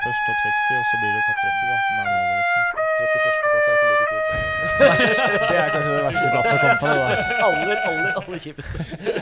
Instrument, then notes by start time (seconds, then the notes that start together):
trumpet
0.00 G#5
1.36 G5
2.05 F5
2.76 D#5
3.42 D5
4.06 D#5
6.13 F5
6.84 F#5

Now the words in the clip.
Først topp 60, og så blir det jo topp 30, da, som er målet, liksom. 31.-plass er ikke like kult. Det er kanskje det verste plassen å komme på. det da. aller, aller, aller kjipeste.